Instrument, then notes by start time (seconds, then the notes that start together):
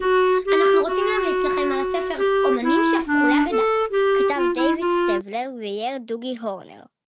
clarinet
0.00 F#4
0.44 G4
0.85 F#4
2.16 G4
2.61 E4
3.04 D4
3.48 A4
3.90 G4
4.35 F4
4.54 E4
4.78 F4